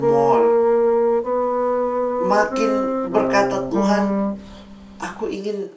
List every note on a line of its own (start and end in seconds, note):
0.00 1.23 A#3
1.23 2.46 B3
2.49 3.09 C4
3.09 3.71 C3
3.73 4.34 G3